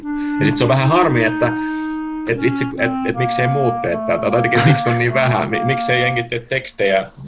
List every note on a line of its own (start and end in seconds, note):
0.00 0.78 D4
0.78 2.33 D#4
2.33 2.72 C#4
2.74 3.12 C4
3.12 3.89 A#3
3.89 4.27 A3
4.27 5.05 A#3
5.07 5.46 A3
5.49 6.27 A#3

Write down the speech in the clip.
Ja mm. sitten se on vähän harmi, että että vitsi, että et, miksei muut tee tätä, tai että miksi on niin vähän, miksei jengi tee tekstejä